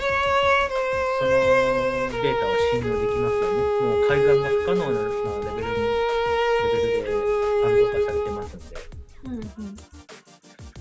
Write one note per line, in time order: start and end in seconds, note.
0.00 0.69 C#5
0.69 2.10 C5
2.11 2.81 A#4
2.82 5.61 G#4
5.61 7.02 A#4
7.06 8.46 G#4